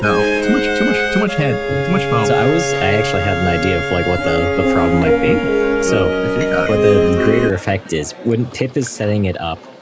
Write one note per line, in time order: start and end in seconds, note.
0.00 1.68 G#3
0.00 0.85 D#4
0.00 1.25 C5
0.00 0.42 G#5
0.42 1.25 F#5
0.85 4.18 G#4
1.27 4.19 C#5
1.27 5.85 F5
1.69 4.18 C#3
4.18 6.67 C#4
4.18 4.59 C#4
4.18 5.02 G#4
4.61 5.03 C4
5.02 5.45 A#3
5.02 6.68 A#4
5.45 5.85 G#3
5.85 6.68 F#3
5.85 7.50 D#5
6.67 7.50 G#3
6.67 7.50 C4
6.67 7.09 G#4
7.14 7.50 F#4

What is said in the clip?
the too much too much too much head, too much foam. So I was, I actually had an idea of like what the, the problem might be. So if you got it. what the greater effect is, when Pip is setting it up,